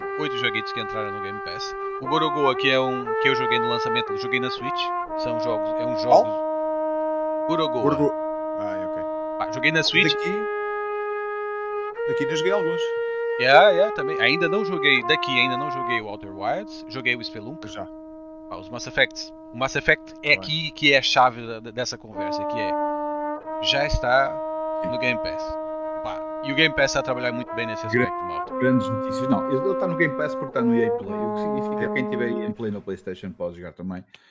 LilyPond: \new Staff \with { instrumentName = "trombone" } { \time 4/4 \tempo 4 = 59 g'2 f'8 g'8 a'4 | g'8 f'8 dis'2.~ | dis'4.~ dis'16 gis'2 ais'16~ | ais'4~ ais'16 gis'8 g'4 f'4 dis'16~ |
dis'1~ | dis'4.~ dis'16 d'4~ d'16 dis'4~ | dis'2. e'8 f'8 | c'2 ais8 gis4. | }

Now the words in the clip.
oito joguitos que entraram no Game Pass. O Gorogoa, que é um que eu joguei no lançamento, joguei na Switch. São jogos, é um jogos. Gorogoa. Gorgo... Ah, ok. Pá, joguei na Switch. Daqui. Daqui não joguei alguns. Yeah, yeah, também. Ainda não joguei daqui, ainda não joguei o Outer Wilds, joguei o Spelunk. Já. Pá, os Mass Effects. O Mass Effect é aqui que é a chave da- dessa conversa, que é já está Sim. no Game Pass. Pá, e o Game Pass está a trabalhar muito bem nesse aspecto, malta. Grandes notícias. Não, ele está no Game Pass porque está no EA Play, o que significa É. que quem tiver EA Play na PlayStation pode jogar também.